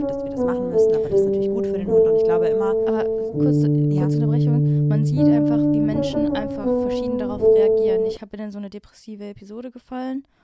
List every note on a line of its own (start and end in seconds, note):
0.00 0.37 C#4
0.37 0.72 B3
0.72 1.09 A3
1.10 1.84 G3
1.87 3.33 A3
3.33 5.16 D3
5.16 5.91 D4
5.94 6.12 C#4
6.13 6.29 D4
6.29 6.63 C#4
6.63 7.37 B3
7.40 8.14 A3